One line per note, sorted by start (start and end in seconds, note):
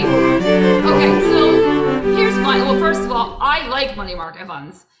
0.00 0.38 C3
0.00 0.43 E4
0.00 0.40 G4
0.00 0.40 C5
0.38 0.78 F#3
0.38 1.23 D4
0.38 0.60 D5
0.45 0.82 A4
0.62 0.82 C5
0.81 1.21 G3
0.81 1.62 G4
0.81 1.22 B4
1.22 1.63 C3
1.22 1.63 E4
1.22 2.02 A4
1.63 2.03 D3
1.63 1.83 D4
1.63 2.00 F#4
1.83 2.02 C4
2.00 3.23 G3
2.00 3.23 B3
2.00 3.21 G4
2.00 3.23 G4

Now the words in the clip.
Sure. Okay, so here's my well. First of all, I like money market funds.